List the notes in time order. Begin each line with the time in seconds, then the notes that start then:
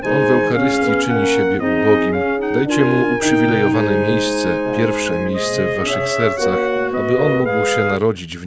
0.00 G#3 D#4 C5 G#5
0.52 C#4 G#4 F5
0.82 B3
1.07 A#3 A#4 F#5
1.59 C4 D#4 G#4 D#5
2.12 C#4 F5
2.38 D#4 F#5
2.64 D4 F4 A#4 G#5
3.20 D#4 G5
3.72 G#3 C5 G#5
5.32 G#4 D#5
5.82 C#4 C#5 E5
6.37 A#3 F#4 F#5
6.90 B3 B4 D#5
7.17 A#3
7.42 G#3 G#4 F5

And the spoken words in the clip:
On w Eucharystii czyni siebie ubogim. Dajcie Mu uprzywilejowane miejsce, pierwsze miejsce w Waszych sercach, aby On mógł się narodzić w